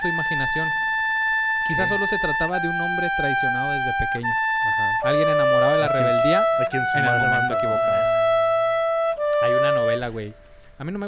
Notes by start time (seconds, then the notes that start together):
0.00 A5
2.51 G5
4.22 A5
5.02 D5
5.85 E5
6.71 F#5
7.50 E5
9.16 D5